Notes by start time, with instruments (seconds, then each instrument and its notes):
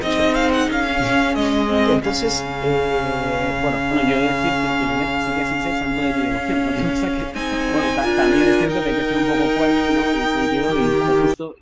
0.00 cello C4, viola D#4, violin G#4 D#5
0.34 violin F5
0.52 violin F#5
0.70 cello C#4, violin F5
0.87 viola C#4
1.34 cello G#3, violin D#5
1.67 viola C4
2.02 cello C#3, viola C#4, violin F5
6.02 cello C#4
7.34 cello C4, viola D#4, violin G#5
8.02 cello D4, viola F4, violin A#4
8.67 viola D#4, cello D#4, violin G5
10.68 cello D#3, viola G4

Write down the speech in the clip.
hecho. Entonces, eh, bueno. Bueno, yo he de decir que Villeneuve sigue sin ser santo de mi devoción. Lo que pasa que, bueno, también es cierto que hay que ser un poco cuánime, ¿no? En ese sentido y un poco justo.